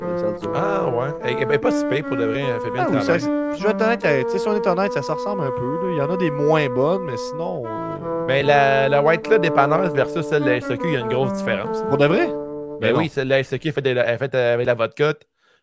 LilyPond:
\new Staff \with { instrumentName = "bassoon" } { \time 4/4 \tempo 4 = 150 f4 e2 a4 | d'4 cis'4 b4 cis'4 | d'4 g4 ais2 | b1~ |
b2. e'4 | e4 a2 d4~ | d2 d'8 cis'8 b8 a8 | g4 a4 d2 | }